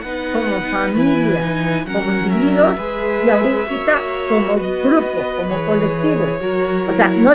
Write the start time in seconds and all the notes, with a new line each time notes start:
0.00 B3 D#4 B4 F#5
0.95 E3 E4 G#5
1.40 D#4
1.85 F#3 C#4 A#4 F#5
2.29 E5
2.77 G#3 G#4 B4
3.66 A#3 F#4 C#5
4.56 B3 B4 D#5
5.49 E3 G#4 C#5
6.39 F#3 F#4 A#4
6.85 E4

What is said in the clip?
como familia, como individuos y ahorita como grupo, como colectivo. O sea, no